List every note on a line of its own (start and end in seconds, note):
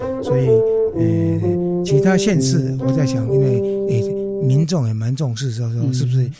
0.00 0.22 C4
0.26 0.45 B3
0.45 0.92 A3
0.95 1.41 E3
1.41 1.87 F3
1.87 2.33 G3
2.33 2.79 C3
2.80 3.26 C4
3.27 4.64 G3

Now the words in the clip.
所以，呃，其他县市我在想，因为诶，民众也蛮重视，说说是不是？